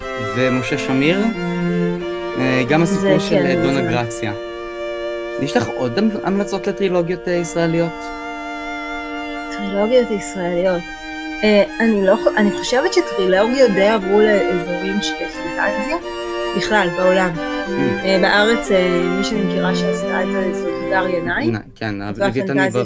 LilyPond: <<
  \new Staff \with { instrumentName = "violin" } { \time 4/4 \tempo 4 = 90 e''4 f''2 d''4 | dis''4 f''4 d''2~ | d''2. f''4~ | f''1 |
g''4. gis''8 ais''2 | gis''4 f''4 g''4 a''4 | ais''4 a''4 g''4. f''8 | e''8 f''8 d''2 c''4 | }
  \new Staff \with { instrumentName = "violin" } { \time 4/4 c''2 ais'8 a'8 ais'4~ | ais'4 c''4 ais'2~ | ais'1~ | ais'1~ |
ais'2. d''4 | c''4 ais'2 c''4 | d''4 c''4 d''8 b'8 c''8 d''8 | g'4 a'4 g'2 | }
  \new Staff \with { instrumentName = "viola" } { \time 4/4 g'4 c'4 f'2 | g'4 f'2.~ | f'2. d'4~ | d'1 |
dis'2 f'4 ais'4 | dis'4 f'4 dis'2 | f'4. e'8 d'8 f'8 e'8 d'8 | c'4. b16 a16 b4 e'4 | }
  \new Staff \with { instrumentName = "cello" } { \time 4/4 c'8 ais8 a8 g8 f4 ais8 a8 | g4 a4 ais2~ | ais1~ | ais1 |
dis'2 d'4 ais4 | c'4 d'4 dis'4 c'4 | ais4 f'4 b8 g8 a8 b8 | c'4 f4 g4 c4 | }
>>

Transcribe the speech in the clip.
ומשה שמיר, גם הסיפור של כן, דונה גרציה. יש לך עוד המלצות לטרילוגיות ישראליות? טרילוגיות ישראליות. אני, לא, אני חושבת שטרילוגיות די עברו לאזורים של פנטזיה בכלל בעולם. Mm. בארץ uh, מי שאני מכירה שעשתה את זה זאת הגר ינאי. כן, לוויתני בבל.